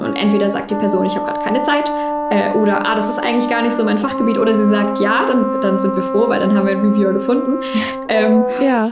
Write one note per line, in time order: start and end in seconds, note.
0.00 0.67 C#4
0.67 4.04 D4
4.06 8.10 C4
8.10 8.77 B3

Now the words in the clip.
Und entweder sagt die Person, ich habe gerade keine Zeit, äh, oder, ah, das ist eigentlich gar nicht so mein Fachgebiet, oder sie sagt, ja, dann, dann sind wir froh, weil dann haben wir einen Reviewer gefunden. Ähm, ja.